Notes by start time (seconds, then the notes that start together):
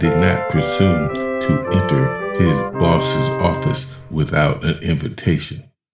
0.00 A3 A4 C5 F5
0.53 B3 G4 D5
1.08 C4 C5 E5
1.63 F3 A4 D5
2.18 G3 G4 B4
2.45 F4
2.71 C3 D#4 G4 C5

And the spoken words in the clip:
did not presume to enter his boss's office without an invitation.